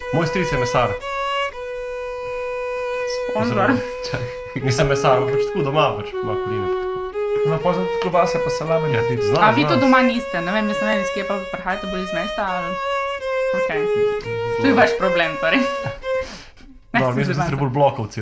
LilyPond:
\new Staff \with { instrumentName = "violin" } { \time 4/4 \tempo 4 = 118 b'2 cis''4 b'4~ | b'1~ | b'4 gis'2. | fis'2 gis'4 ais'4 |
b'4 ais'4 gis'8 ais'8 c''4 | cis''2. dis''4~ | dis''8 cis''4. c''4 gis'4 | ais'4. c''8 cis''4. c''8 | }